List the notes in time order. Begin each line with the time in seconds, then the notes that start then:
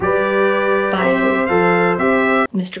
0.00 G3 G4 B4 D5
0.96 C4 C5 E5
1.46 F3 A4 F5
1.98 C4 G4 E5